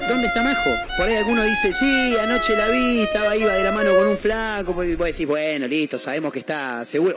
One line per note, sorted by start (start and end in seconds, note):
0.00 0.83 F5
0.88 1.09 F#5
1.09 1.29 A#5
1.29 1.70 G#5
1.71 2.10 F#5
2.10 2.94 E5
2.95 3.36 D#5
3.39 3.78 E5
3.78 4.19 C#5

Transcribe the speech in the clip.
¿Dónde está Majo? Por ahí alguno dice, sí, anoche la vi, estaba iba de la mano con un flaco. Y vos decís, bueno, listo, sabemos que está segura.